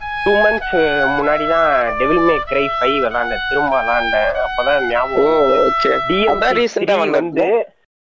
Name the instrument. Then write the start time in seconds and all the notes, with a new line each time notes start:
oboe
0.00 G#5
0.61 F#5
1.22 E5
1.86 D5
2.46 E5
3.10 F#5
3.71 G5
4.34 F#5
4.95 E5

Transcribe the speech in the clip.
டூ மந்த்ஸ் முன்னாடி தான் டெவில் மே கிரை ஃபைவ் விளாண்டேன். திரும்ப விளாண்டேன். அப்பதான் ஞாபகம் வந்து வந்து